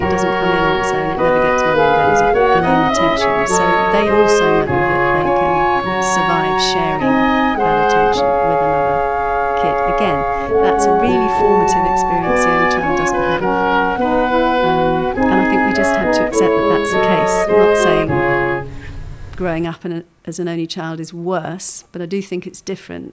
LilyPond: <<
  \new Staff \with { instrumentName = "flute" } { \time 4/4 \tempo 4 = 103 cis''2 dis''4 f''4 | fis''4 e''4 dis''2 | cis''4 gis''4 ais''2 | gis''4 fis''4 f''2~ |
f''2 fis''4 a''4~ | a''4 gis''2 fis''4~ | fis''2 gis''4 e''8 dis''8 | cis''4 dis''2 cis''4 | }
  \new Staff \with { instrumentName = "oboe" } { \time 4/4 ais'2 b'2 | cis''8 dis''4 cis''4. c''4 | gis'4 cis''2. | dis''4 c''4 cis''2~ |
cis''1~ | cis''4 d''4 cis''8 b'8 ais'4 | b'2 gis'2 | cis''2 c''4 gis'4 | }
  \new Staff \with { instrumentName = "saxophone" } { \time 4/4 fis'2. gis'4 | fis'8 dis'8 e'8 gis'8 a'4 gis'8 fis'8 | f'2 fis'2 | dis'4 gis'2.~ |
gis'2 cis'4 fis'4~ | fis'2 f'4 cis'4 | dis'8 e'8 fis'4 dis'4 cis'8 dis'8 | e'4 a'4 gis'8 fis'8 f'4 | }
  \new Staff \with { instrumentName = "tuba" } { \time 4/4 fis2 b4 ais8 gis8 | ais8 c'8 cis'4 fis4 gis4 | cis4 cis'4 fis2 | c'4 gis4 cis'2~ |
cis'2 a8 gis8 fis8 gis8 | fis4 b4 cis'4 fis4 | b2 c'4 cis'8 b8 | a8 gis8 fis4 gis4 cis4 | }
>>